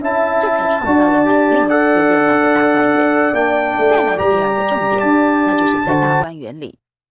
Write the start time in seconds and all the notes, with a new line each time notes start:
0.00 C#4 E4 E5 A5
0.85 D4 F#4 D5
1.24 G4
1.69 A4 F#5
3.33 A#3 D4 G5
3.77 A3
4.16 G3 G4 A#5
4.99 D4 A5
5.85 D3 F#4 C5